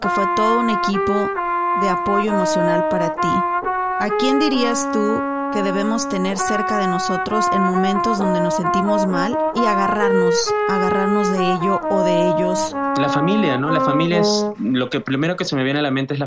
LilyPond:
\new Staff \with { instrumentName = "trombone" } { \time 4/4 \tempo 4 = 132 f'2 g'4 f'4~ | f'4 dis'2 f'4 | fis'4 gis'4 cis'2~ | cis'2 fis'2 |
f'4 fis'8 f'8 dis'4 f'8 dis'8 | cis'8 dis'8 f'4 ais'4 gis'4~ | gis'4 fis'8 f'8 dis'2 | cis'2 c'4 gis4 | }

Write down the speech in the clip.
que fue todo un equipo de apoyo emocional para ti. ¿A quién dirías tú que debemos tener cerca de nosotros en momentos donde nos sentimos mal y agarrarnos, agarrarnos de ello o de ellos. La familia, ¿no? La familia es lo que primero que se me viene a la mente es la